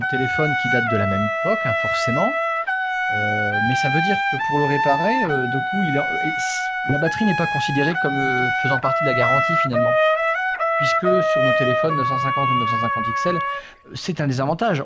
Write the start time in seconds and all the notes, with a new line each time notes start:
0.00 F#5
0.87 E5
2.66 F#5
3.52 G5
4.39 A5
5.28 F#5
7.04 G#5
7.93 F#5
8.82 E5
9.72 D#5
10.16 E5
10.34 F#5
10.58 E5
11.04 D#5
11.88 C#5